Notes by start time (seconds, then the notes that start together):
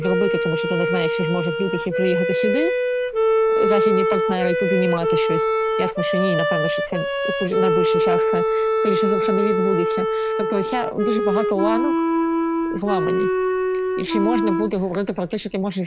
0.00 A#4
1.89 B4
3.12 A4
4.36 B4
5.00 A4
5.94 D5
6.90 C#5
7.49 A4
10.95 G#4
11.55 E4
12.84 F#4
14.06 E4